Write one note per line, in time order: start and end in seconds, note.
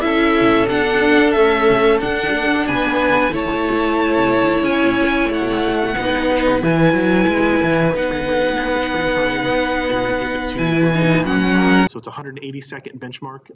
0.00 0.69 C#4
0.00 0.66 E4
0.00 2.67 A4
0.00 0.66 E5
0.69 1.35 D4
0.69 1.31 F#5
1.31 2.01 A3
1.31 2.00 C#4
1.31 1.97 E5
2.00 2.66 D4
2.00 3.31 D4
2.00 2.67 F#5
2.67 3.31 B3
2.67 3.33 B4
2.67 3.33 G#5
3.31 4.62 A3
3.31 5.95 E4
3.31 5.93 C#5
3.31 4.63 A5
4.62 5.28 C#4
4.62 5.29 G#5
5.28 5.94 A3
5.28 6.64 F#5
5.93 6.62 B3
5.93 6.61 D#4
5.93 11.54 B4
6.61 6.93 E3
6.61 7.93 E4
6.61 7.96 G#5
6.93 7.26 F#3
7.26 7.59 G#3
7.62 7.94 E3
7.93 10.58 B3
7.93 10.57 D#4
7.93 10.57 F#5
10.57 11.24 E3
10.57 10.90 E4
10.57 11.23 G#5
10.95 11.25 D#4
11.24 11.87 F#3
11.24 11.87 C#4
11.24 11.87 F#5
11.56 11.87 A#4